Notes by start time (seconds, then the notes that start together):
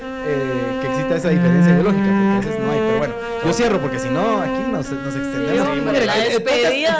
0.00 C4
1.24 F3
1.82 G3
2.43 A3
3.02 A#3
3.65 C4
4.84 C#4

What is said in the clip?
eh, que exista esa diferencia ideológica, porque a veces no hay. Pero bueno, yo cierro porque si no, aquí nos, nos extendemos. Sí, hombre, el, el podcast, el despedida.